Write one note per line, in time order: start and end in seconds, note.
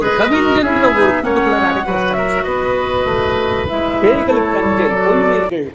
0.00 0.60 G#3
0.00 0.29 G#4
0.00 0.30 B4
0.00 0.62 D#5
0.30 0.62 F#4
0.30 0.61 A#4
0.61 0.92 C#4
0.61 0.94 E4
0.61 1.22 G#4
0.61 1.23 E5
0.92 1.23 B3
0.92 1.21 D#4
1.21 1.54 A#3
1.21 1.82 C#4
1.21 1.85 C#5
1.21 2.13 F#5
1.54 1.85 G#3
1.84 2.45 F#3
1.84 3.68 F#4
1.84 2.16 B4
2.13 2.43 A#4
2.13 2.43 E5
2.43 3.04 B3
2.43 4.27 B4
2.43 3.65 D#5
3.04 3.65 A3
3.68 4.27 G#3
3.68 4.90 E4
3.68 4.29 E5
4.27 4.57 A3
4.27 5.49 A4
4.27 4.89 C#5
4.60 4.89 G3
4.89 5.49 F#3
4.89 5.49 F#4
4.89 5.49 D5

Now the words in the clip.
ஒரு கவிஞன்ற ஒரு கூட்டுக்குள்ளார அடைக்க வச்சிட்டாங்க சார். பேய்களுக்கு அஞ்சல் பொய்மைகள்